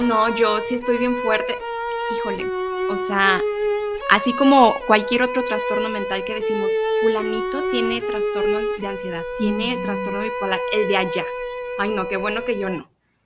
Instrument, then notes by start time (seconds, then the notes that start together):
violin
0.00 A#4
0.81 B4
1.59 A#4
2.39 F#4
3.22 G#4
4.00 C#5
4.80 B4
6.40 A4
7.19 F#4
7.99 G#4
8.80 B4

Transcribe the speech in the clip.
no, yo sí estoy bien fuerte. Híjole, o sea, así como cualquier otro trastorno mental que decimos, fulanito tiene trastorno de ansiedad, tiene trastorno bipolar, el de allá. Ay, no, qué bueno que yo no.